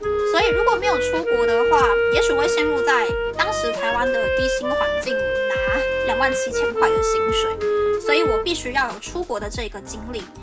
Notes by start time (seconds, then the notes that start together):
0.00 G#4
0.38 A#4
0.81 B4
1.23 A#4
3.35 D#5
3.77 C#5
3.99 C5
4.61 D5
5.06 C5
6.51 A#4
6.73 A4
7.57 G#4
8.03 A4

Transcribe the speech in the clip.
所以如果没有出国的话，也许会陷入在当时台湾的低薪环境，拿两万七千块的薪水。所以我必须要有出国的这个经历，